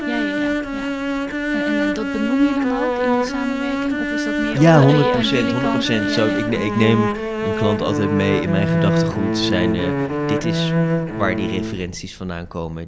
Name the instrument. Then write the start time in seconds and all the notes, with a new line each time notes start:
cello
0.00 D4
0.63 C#4
1.31 D4
1.96 C#4
2.62 B3
3.27 C#4
3.90 D4
4.55 B3
5.23 C#4
5.83 D4
6.55 G#3
7.15 A3
7.79 D3
8.45 E3
9.13 A2
9.78 C#3
10.08 D3
10.41 E3
11.09 A2